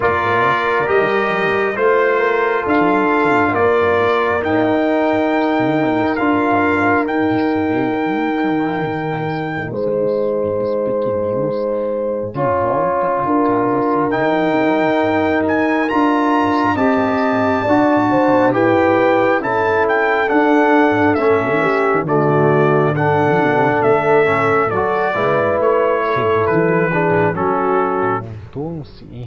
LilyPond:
<<
  \new Staff \with { instrumentName = "trumpet" } { \time 4/4 \tempo 4 = 68 d''4 dis''4 c''4 f''4 | d''4 g''2 f''4 | g''2. gis''4~ | gis''1 |
g''4. gis''8 ais''4 a''4~ | a''4 g''4 a''8 g''8 fis''4 | e''4 d''4 fis''4 e''4 | d''4 cis''4 b'4 a'4 | }
  \new Staff \with { instrumentName = "horn" } { \time 4/4 ais'2 c''8 ais'8 a'4 | ais'1~ | ais'2. c''4~ | c''2 cis''4 ais'4~ |
ais'2. dis''4 | d''8 c''8 b'4 a'2~ | a'8 g'8 fis'4 a'2~ | a'8 b'4 a'4 gis'8 fis'4 | }
  \new Staff \with { instrumentName = "trombone" } { \time 4/4 f'4 g'4 f'2~ | f'4 dis'2 f'4 | dis'1~ | dis'2 f'2 |
dis'2 f'4 g'4 | fis'4 g'4 e'4 d'4 | cis'4 a4 d'4. cis'8 | fis'8 e'2 d'8 cis'4 | }
  \new Staff \with { instrumentName = "tuba" } { \time 4/4 ais4 g4 a4 d'4 | ais4 dis'2 d'4 | dis'2 dis4 gis4~ | gis2 cis'4 d'4 |
dis'2 d'4 c'4 | d'4 e'4 cis'4 d'4 | a4 d2 a4 | fis8 gis8 a4 e4 fis4 | }
>>